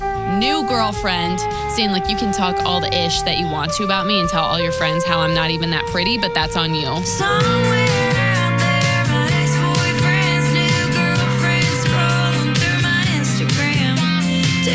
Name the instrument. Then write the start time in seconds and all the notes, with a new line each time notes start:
flute
0.00 G4
0.91 G#4
1.80 G4
3.66 D5
4.58 C5
5.43 A#4
7.26 B4
8.16 C#5
9.11 B4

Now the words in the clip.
new girlfriend, saying, like, you can talk all the ish that you want to about me and tell all your friends how I'm not even that pretty, but that's on you. Somewhere